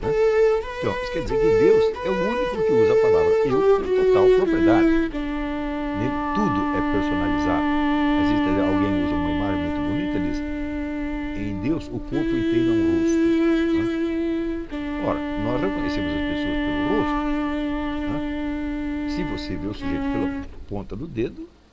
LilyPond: \new Staff \with { instrumentName = "viola" } { \time 4/4 \tempo 4 = 94 a'4 b'4 a'4 b'4 | a'4. g'8 fis'4 e'4 | d'1~ | d'1~ |
d'2. e'4~ | e'2. d'4~ | d'1~ | d'2. cis'4 | }